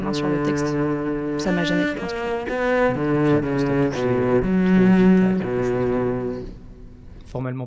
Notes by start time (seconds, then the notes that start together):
0.00 D3
1.46 D4
1.97 A#3
2.49 B3
2.95 D3
3.42 C#3
3.94 B2
4.42 F#3
5.43 B2